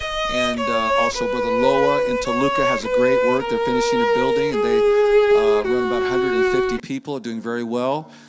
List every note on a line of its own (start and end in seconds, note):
0.00 0.56 D#5
0.57 1.13 C#5
1.13 2.24 B4
2.24 2.80 C#5
2.84 3.40 B4
3.40 4.51 A#4
4.51 5.64 G#4
5.64 6.77 F#4